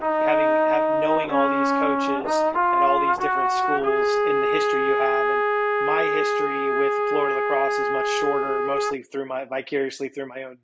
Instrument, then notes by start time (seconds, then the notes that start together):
trombone
0.00 D#4
1.28 C#4
2.25 D#4
2.54 F4
3.18 F#4
3.84 G#4